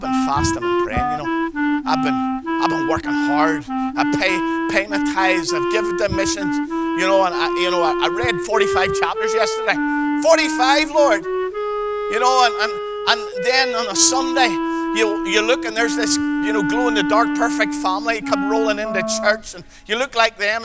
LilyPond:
\new Staff \with { instrumentName = "clarinet" } { \time 4/4 \tempo 4 = 99 c'8 e'8 f'8 b8 e'8 d'8 c'4 | e'4 d'4 c'8 d'8 e'4 | d'8 e'8 f'4 e'8 d'8 e'4 | f'2 g'4 a'4 |
d'4 dis'4 e'8 fis'8 gis'4~ | gis'2 b'4 e'4~ | e'2 d'2~ | d'2 cis'4 a4 | }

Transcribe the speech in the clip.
been fasting and praying, you know. I've been I've been working hard. I pay, pay my tithes. I've given to missions. You know, and I, you know, I, read 45 chapters yesterday. 45, Lord. You know, and, and, and then on a Sunday, you, you look and there's this, you know, glow in the dark, perfect family come rolling into church and you look like them